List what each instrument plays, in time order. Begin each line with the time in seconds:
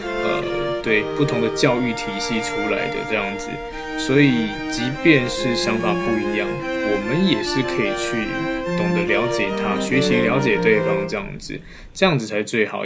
0.00 cello A3, viola F4, violin C5 F5
0.41 cello A#3, violin A#4 D5
0.84 cello D#3, viola G4, violin D#5
1.65 cello A#3, viola D4, violin F5
3.70 cello D#4, viola D#4, violin G5
4.14 cello D#3
4.56 cello D#4
4.76 cello D4
4.94 cello C4, violin C5
5.16 cello A#3
5.36 cello G#3, viola F4, violin G#5
5.62 cello G3
5.77 cello F3, violin C#5
6.00 cello G3
6.17 cello G#3, violin C5
6.38 cello A#3
6.59 cello C4, viola E4, violin G5
7.00 cello F4, viola F4, violin A5
7.22 cello E4
7.43 cello D4, violin D5
7.62 cello C4
7.81 cello A#3, violin G5
8.23 cello C4, viola E4, violin C5
8.64 cello F3, viola F4, violin A5
9.07 cello A#3, violin A#4 D5
9.47 cello G3, viola A#3, violin D#5
9.70 viola C4
9.87 cello F#3, viola D4, violin A4 D5
10.09 violin C5
10.28 cello G3, violin A#4
10.53 cello F3
10.71 cello E3, viola G4, violin C5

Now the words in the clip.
呃对不同的教育体系出来的这样子，所以。即便是想法不一样，我们也是可以去懂得了解他，学习了解对方，这样子，这样子才最好。